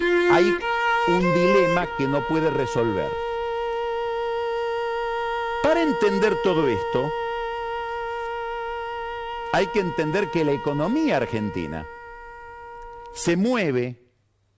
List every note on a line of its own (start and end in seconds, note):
0.00 0.59 F4
0.60 1.20 A#4
1.20 1.81 C5
1.82 13.32 A#4